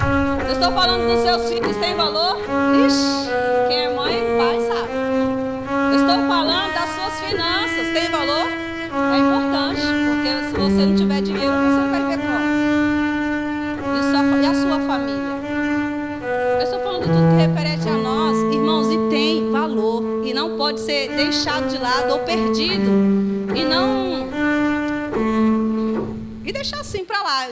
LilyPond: \new Staff \with { instrumentName = "double bass" } { \time 4/4 \tempo 4 = 74 cis'8 c'8 ais4 gis4 cis'4 | b4 ais4 c'4 cis'4 | dis'4 e'2 cis'4 | d'4 g4 cis'4 d'4~ |
d'4 cis'2 d'4 | b4 e4 a2~ | a2 d'8 c'8 b8 a8 | g4 c'4 d'4 a4 | }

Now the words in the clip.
Eu estou falando dos seus filhos. Tem valor? Ixi, quem é mãe e pai sabe. Eu estou falando das suas finanças. Tem valor? É importante, porque se você não tiver dinheiro, você vai ver como. E, sua, e a sua família? Eu estou falando de tudo que referente a nós, irmãos, e tem valor. E não pode ser deixado de lado ou perdido. E não. E deixar assim para lá.